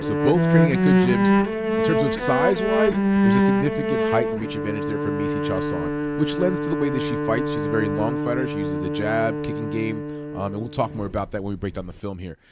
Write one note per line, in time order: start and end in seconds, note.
0.00 0.34 D3
0.34 0.71 E3
0.72 1.08 F#3
1.08 1.45 G3
1.45 2.18 A3
2.19 2.55 B3
2.55 2.91 A3
2.94 3.64 G3
3.64 4.37 A3
4.41 11.00 D3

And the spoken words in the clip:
So both training at good gyms In terms of size wise, there's a significant height and reach advantage there for Macy Chiasson, which lends to the way that she fights. She's a very long fighter. She uses a jab, kicking game, um, and we'll talk more about that when we break down the film here.